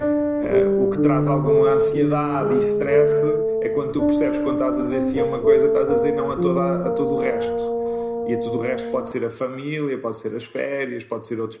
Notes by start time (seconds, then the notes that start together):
0.00 D4
0.50 G3
0.95 D3
1.44 A3
1.92 D3
2.39 G#3
2.87 A3
3.98 D4
4.91 C4
5.16 A#3
5.42 A3
5.88 A#3
6.37 F3
6.83 A#3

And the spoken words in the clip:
Uh, o que traz alguma ansiedade e stress é quando tu percebes que quando estás a dizer sim a uma coisa, estás a dizer não a, toda, a todo o resto. E tudo o resto pode ser a família, pode ser as férias, pode ser outros